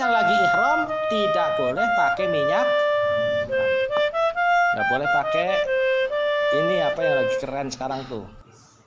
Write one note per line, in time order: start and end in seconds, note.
0.00 0.86 F5
0.86 1.73 D#5
1.75 2.17 F5
2.17 3.47 D5
3.48 3.89 C5
3.89 4.10 D5
4.12 4.33 E5
4.34 4.76 F5
4.76 4.98 G5
5.03 5.22 F5
5.22 5.44 D#5
5.46 5.65 D5
5.65 6.09 C5
6.09 6.96 D5
6.98 7.41 C5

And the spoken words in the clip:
yang lagi ihram tidak boleh pakai minyak rambut. Nggak boleh pakai ini apa yang lagi keren sekarang tuh.